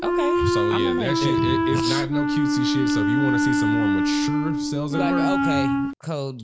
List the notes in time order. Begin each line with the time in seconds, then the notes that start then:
0.00 F4
1.03 E4
2.08 D4
4.89 C#4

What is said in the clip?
Okay. So yeah, that shit it, it's not no cutesy shit. So if you want to see some more mature cells at Like work, okay, cold